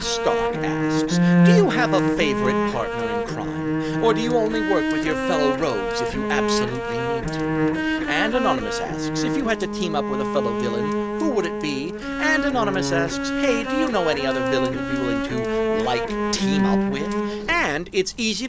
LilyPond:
\new Staff \with { instrumentName = "cello" } { \time 4/4 \tempo 4 = 110 ais4 dis4 f4 dis4 | gis4 ais4 dis2~ | dis16 dis'4 c'4 ais4 gis8.~ | gis16 ais4 dis4 dis'8 d'8 c'8 ais16~ |
ais16 dis4 gis2~ gis8.~ | gis2 cis'4 cis4 | cis'4 c'8 ais8 c'4 cis'4 | a4 ais8 gis8 g4 gis4 | }